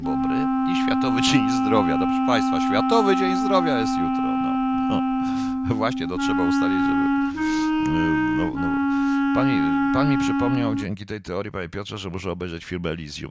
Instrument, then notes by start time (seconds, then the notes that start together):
clarinet
0.00 C4
6.14 C#4
7.34 D#4
8.51 C#4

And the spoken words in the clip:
bobry i Światowy Dzień Zdrowia. No proszę Państwa, Światowy Dzień Zdrowia jest jutro. No, no. Właśnie, to trzeba ustalić, żeby... No, no. Pan, mi, pan mi przypomniał dzięki tej teorii, panie Piotrze, że muszę obejrzeć film Elysium.